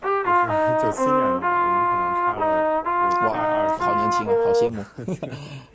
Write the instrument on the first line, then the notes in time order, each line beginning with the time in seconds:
trombone
0.03 G4
0.25 F4
0.48 D#4
0.96 C4
1.41 F4
2.39 D#4
2.84 F4
3.32 D#4
3.79 F4
4.25 A#3